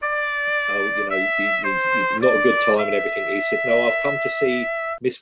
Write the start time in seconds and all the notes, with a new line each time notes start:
0.01 D5
1.10 E5
1.64 C5
2.21 D5
2.78 E5